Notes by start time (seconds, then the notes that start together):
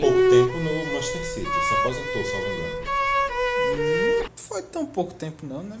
0.02 F#4
0.48 B4
1.44 C#5
1.89 B4
2.85 C#5
3.28 B4
3.77 A#4